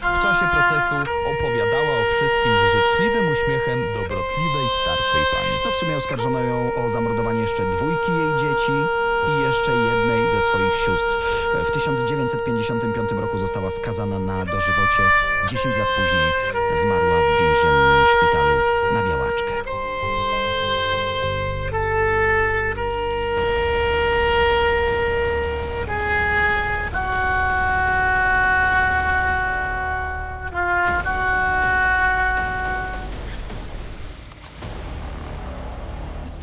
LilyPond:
\new Staff \with { instrumentName = "oboe" } { \time 4/4 \tempo 4 = 58 f'4 ais'2. | c''2 ais'2~ | ais'1~ | ais'2 d''4 c''4 |
ais'2. c''4~ | c''4 a'4 ais'2~ | ais'4 gis'4 fis'2~ | fis'4. f'8 fis'2 | }